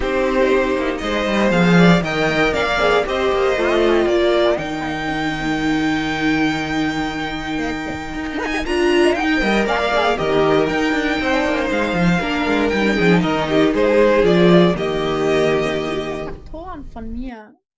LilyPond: <<
  \new Staff \with { instrumentName = "violin" } { \time 4/4 \tempo 4 = 118 c''2 dis''4 f''4 | g''4 f''4 dis''2 | d''4 g''2.~ | g''1~ |
g''8 gis''8 ais''4 g''4 f''4 | dis''4 g''2 f''4~ | f''4 g''4 dis''4 c''4 | d''4 dis''2. | }
  \new Staff \with { instrumentName = "violin" } { \time 4/4 g'2 c''4. d''8 | dis''4 d''4 c''2 | ais'1~ | ais'1~ |
ais'2~ ais'8 dis''8 d''4 | ais'2 c''2 | ais'4. gis'8 ais'8 g'8 gis'4~ | gis'4 g'2. | }
  \new Staff \with { instrumentName = "viola" } { \time 4/4 dis'2. gis'4 | ais'4. gis'8 g'4 f'4~ | f'4 dis'2.~ | dis'1~ |
dis'4 f'4 dis'8 ais'4 gis'8 | g'4 dis'2. | d'4 dis'2. | f'4 ais2. | }
  \new Staff \with { instrumentName = "cello" } { \time 4/4 c'4. ais8 gis8 g8 f4 | dis4 ais4 c'8 ais8 a4 | ais4 dis2.~ | dis1 |
dis'4 d'4 dis'8 g8 ais4 | dis4 dis'8 d'8 c'8 ais8 gis8 f8 | ais8 gis8 g8 f8 dis4 gis4 | f4 dis2. | }
>>